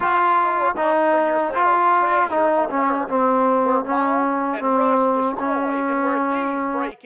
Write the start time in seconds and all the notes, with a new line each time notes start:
0.00 F4
0.77 D#4
1.54 F4
2.30 D#4
2.69 C#4
3.08 C4
3.84 C#4
4.59 C4
5.39 C#4